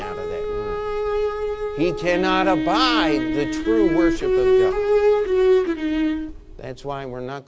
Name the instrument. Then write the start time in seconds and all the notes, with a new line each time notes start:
viola
0.00 G#4
2.07 D#4
3.64 E4
4.21 F#4
4.72 G#4
5.25 F#4
5.66 E4
5.76 D#4